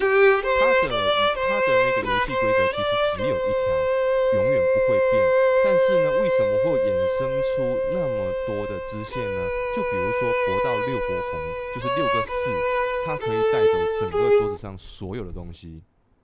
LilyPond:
\new Staff \with { instrumentName = "violin" } { \time 4/4 \tempo 4 = 132 g'4 c''4 d''4 c''4~ | c''8 b'8 c''4 d''4 c''4~ | c''1~ | c''1~ |
c''1 | b'1~ | b'2 cis''4 b'4~ | b'4 a'2 gis'4 | }